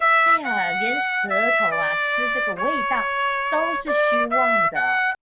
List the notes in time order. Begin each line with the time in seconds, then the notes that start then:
0.00 E5
0.43 F#5
1.29 E5
1.71 D5
2.57 C#5
3.86 D5
4.30 E5
4.74 F#5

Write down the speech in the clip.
哎呀，连舌头啊吃这个味道都是虚妄的。